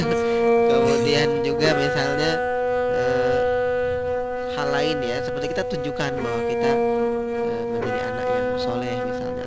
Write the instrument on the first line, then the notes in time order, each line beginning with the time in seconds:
double bass
0.00 A#3
1.66 B3
6.19 A#3
7.84 B3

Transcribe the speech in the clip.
Insya Allah, kemudian juga misalnya eh, hal lain ya seperti kita tunjukkan bahwa kita eh, menjadi anak yang soleh misalnya